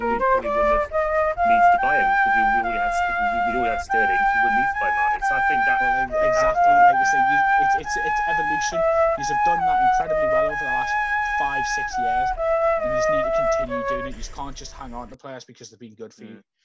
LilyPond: \new Staff \with { instrumentName = "flute" } { \time 4/4 \tempo 4 = 136 ais'8 c''8 d''4 dis''4 f''4 | g''2 f''2~ | f''8. g''2 gis''4 g''16~ | g''4.~ g''16 dis''4 f''4 g''16~ |
g''4.~ g''16 gis''2 e''16~ | e''8. gis''4 fis''4 dis''4 gis''16~ | gis''2. fis''4 | e''4 dis''4 e''4 cis''4 | }